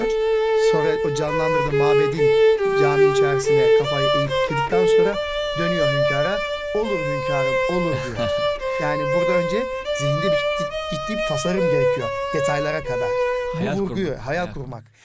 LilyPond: \new Staff \with { instrumentName = "violin" } { \time 4/4 \tempo 4 = 140 a'2. b'4 | gis'4 a'4 g'2 | a'4 d''4 c''8 ais'8 a'4 | d''1 |
c''2. d''4 | c''2. d''4~ | d''4 dis''2 b'4 | cis''2 b'2 | }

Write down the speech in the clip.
Evet. Sonra o canlandırdığı mabedin caminin içerisine kafayı eğip girdikten sonra dönüyor hünkâra. Olur hünkârım olur diyor. yani burada önce zihinde bir ciddi bir tasarım gerekiyor detaylara kadar. Hayal bu vurguyu kurmak. hayal, hayal kurmak.